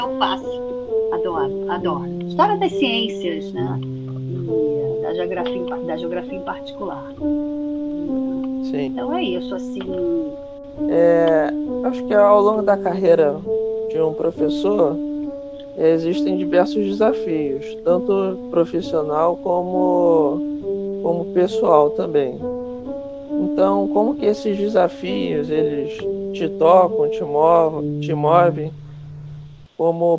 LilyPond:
\new Staff \with { instrumentName = "tuba" } { \time 4/4 \tempo 4 = 67 c'8 b8 a8 g8 f4 g4 | c4 a4 b4 cis'4 | d'4 c'4 b4 cis'4 | d'4 b4 g4 a4 |
d'4 cis'4 d'4 a4 | b4 cis'4 d'4 g4 | a4 b8 cis'8 d'4 cis'4 | b8 a8 g4 a4 d4 | }